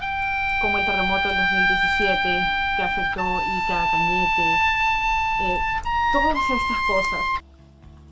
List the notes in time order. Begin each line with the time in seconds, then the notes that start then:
0.00 G5
3.17 A5
5.84 A#5
6.34 C6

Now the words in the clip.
como el terremoto del 2017 que afectó Ica, Cañete, eh, todas estas cosas,